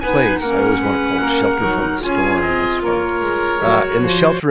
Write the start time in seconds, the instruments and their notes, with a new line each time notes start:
0.00 double bass B3, clarinet D#4, oboe B4 G#5
0.39 double bass A#3, clarinet C#4, oboe A#4 F#5
0.80 double bass G#3, oboe B4
1.21 double bass A#3, oboe A#4
1.60 double bass F#3, clarinet D#4
2.00 double bass C#4, clarinet F4, oboe G#4 G#5
2.41 double bass C4, oboe D#5
2.82 double bass A#3, oboe A#4 C#5
3.21 double bass G#3
3.60 double bass F#3, clarinet F#4
4.02 double bass F3, oboe C5